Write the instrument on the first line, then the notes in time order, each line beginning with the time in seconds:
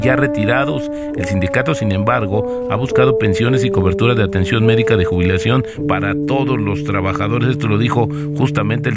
tuba
0.00 D4
1.17 C#4
2.30 B3
2.89 A3
3.46 G3
4.59 A3
5.77 D3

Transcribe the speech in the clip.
ya, retirados. El sindicato, sin embargo, ha buscado pensiones y cobertura de atención médica de jubilación para todos los trabajadores. Esto lo dijo justamente el